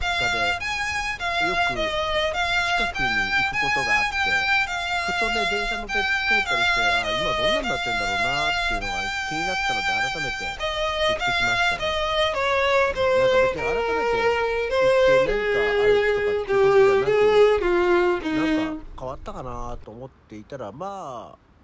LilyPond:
\new Staff \with { instrumentName = "violin" } { \time 4/4 \tempo 4 = 102 f''4 gis''4 f''4 dis''4 | f''4 g''4 gis''4 g''4 | f''2 g''4 f''4 | dis''4 f''2 g''4~ |
g''2 dis''4 f''4 | dis''4 cis''4 c''4 ais'4~ | ais'4 c''4 gis'2 | g'4 gis'4 f'4 dis'4 | }